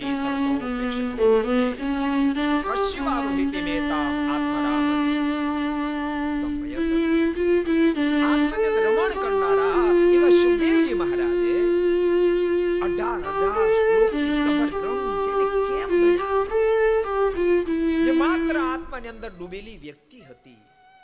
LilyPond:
\new Staff \with { instrumentName = "viola" } { \time 4/4 \tempo 4 = 102 cis'4 b4 a8 b8 cis'4 | d'8 g'8 cis'4 d'2~ | d'2.~ d'8 e'8~ | e'8 f'8 e'8 d'4 a'4 g'8~ |
g'8 f'4. e'8 f'4.~ | f'2~ f'8 g'8 a'4 | d'4 g'2 f'8 g'8 | a'4 g'8 f'8 e'2 | }